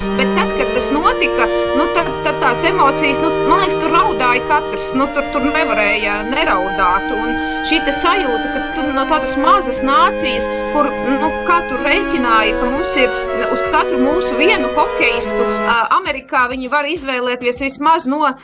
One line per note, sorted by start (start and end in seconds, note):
0.00 0.49 G3
0.00 1.01 G4
0.00 8.75 A#4
0.00 0.99 D#5
0.52 1.02 A3
1.01 2.00 A#3
1.01 2.01 F4
1.01 2.01 D5
2.00 4.99 D#3
2.00 5.00 G4
2.00 5.01 D#5
4.99 5.99 A#3
4.99 6.00 D4
4.99 6.00 F5
6.00 7.73 D#4
6.00 11.75 D#4
6.00 9.75 G5
7.73 8.73 D4
8.75 9.75 C4
8.75 11.75 C5
9.76 11.76 G#3
9.76 12.76 G#5
11.75 12.24 C#4
11.75 12.75 E4
11.75 13.75 C#5
12.24 12.73 B3
12.73 13.73 A#3
12.73 14.73 F#4
12.73 13.26 F#5
13.27 13.73 E5
13.73 14.75 B3
13.73 15.74 B4
13.73 15.23 D#5
14.73 15.23 A#3
14.73 15.73 G#4
15.23 15.73 G#3
15.23 15.74 E5